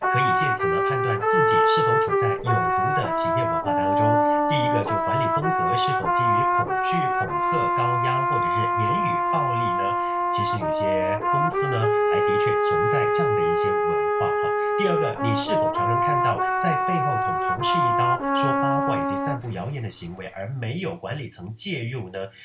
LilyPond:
\new Staff \with { instrumentName = "trombone" } { \time 4/4 \tempo 4 = 99 fis'4 g'4 a'4. g'8 | fis'4 e'4 d'2 | e'4 fis'4 f'4 fis'4 | f'1~ |
f'4. dis'4 f'8 g'8 gis'8~ | gis'1~ | gis'4 cis'8 dis'8 f'4 fis'4~ | fis'4 f'4 cis'2 | }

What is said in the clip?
可以借此呢判断自己是否处在有毒的企业文化当中。第一个就管理风格是否基于恐惧、恐吓、高压或者是言语暴力呢？其实有些公司呢还的确存在这样的一些文化哈。第二个，你是否常常看到在背后捅同事一刀、说八卦以及散布谣言的行为，而没有管理层介入呢？